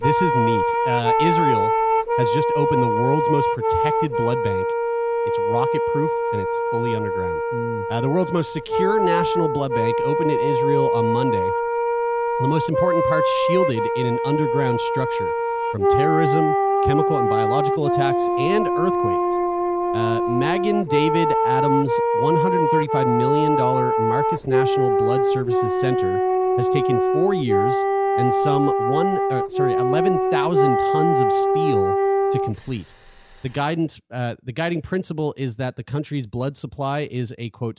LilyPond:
\new Staff \with { instrumentName = "saxophone" } { \time 4/4 \tempo 4 = 59 ais'4 a'4 ais'4. a'8 | ais'1~ | ais'8 a'4 ais'2~ ais'8~ | ais'8 c''4 ais'2 g'8~ |
g'4. f'2~ f'8~ | f'8 a'4 ais'4 a'4. | g'4 fis'2 g'4~ | g'4 fis'4 g'2 | }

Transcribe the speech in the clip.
This is neat. Uh, Israel has just opened the world's most protected blood bank. It's rocket proof and it's fully underground. Mm. Uh, the world's most secure national blood bank opened in Israel on Monday. The most important parts shielded in an underground structure, from terrorism, chemical and biological attacks, and earthquakes. Uh, Magen David Adom's $135 million Marcus National Blood Services Center has taken four years and some one, uh, sorry, 11,000 tons of steel to complete. The guidance, uh, the guiding principle is that the country's blood supply is a quote